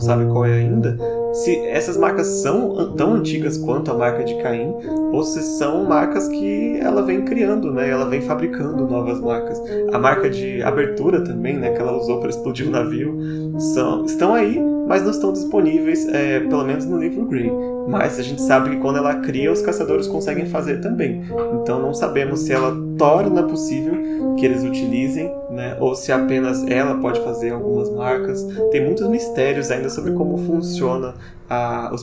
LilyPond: \new Staff \with { instrumentName = "tuba" } { \time 4/4 \tempo 4 = 62 ais,4 ais4 g4 dis4 | ais4 dis'4 d'4 c'4 | b4 c'8 ais8 gis8 g8 gis8 f8 | ais4 dis4 dis'4 d'4 |
dis'4 c'4 b4 c'4 | gis8 g8 f4 ais4 dis4 | dis'4 c'4 cis'4 c'4 | ais8 gis8 g8 a8 ais4 f4 | }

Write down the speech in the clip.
sabe qual é ainda, se essas marcas são tão antigas quanto a marca de Caim, ou se são marcas que ela vem criando, né? Ela vem fabricando novas marcas. A marca de abertura também, né? Que ela usou para explodir o navio, são, estão aí, mas não estão disponíveis, é, pelo menos no livro Grey. Mas a gente sabe que quando ela cria, os caçadores conseguem fazer também. Então não sabemos se ela torna possível que eles utilizem, né? Ou se apenas ela pode fazer algumas marcas. Tem muitos mistérios ainda sobre como funciona a, os